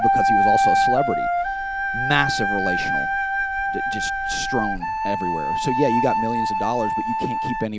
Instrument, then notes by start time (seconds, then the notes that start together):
flute
0.00 G5
0.95 F5
1.43 G5
4.80 A5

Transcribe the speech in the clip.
because he was also a celebrity, massive relational, d- just strewn everywhere. So yeah, you got millions of dollars, but you can't keep any